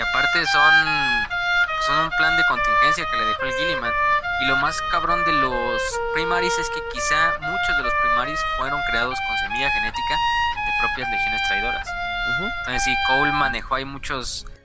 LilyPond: \new Staff \with { instrumentName = "oboe" } { \time 4/4 \tempo 4 = 142 f''4 g''4 gis''4 f''4 | dis''4 f''4 d''4 dis''4 | c''4 d''4 f''4 dis''4 | d''4 c''4 ais'2~ |
ais'8 d''4 f''4 d''4 dis''8~ | dis''8 f''4 g''4 gis''4 ais''8~ | ais''4 gis''4 g''2 | f''2 g''2 | }